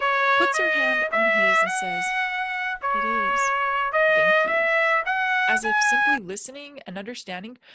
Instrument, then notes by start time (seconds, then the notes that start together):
trumpet
0.00 C#5
0.53 D#5
1.11 E5
1.66 F#5
2.81 C#5
3.92 D#5
4.47 E5
5.05 F#5
5.63 G#5